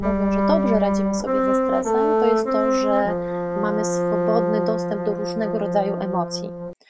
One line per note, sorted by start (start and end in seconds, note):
0.01 1.24 G3
1.25 1.84 C4
1.84 2.44 A3
2.44 3.04 C4
3.04 6.71 F3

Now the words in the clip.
mówią, że dobrze radzimy sobie ze stresem, to jest to, że mamy swobodny dostęp do różnego rodzaju emocji.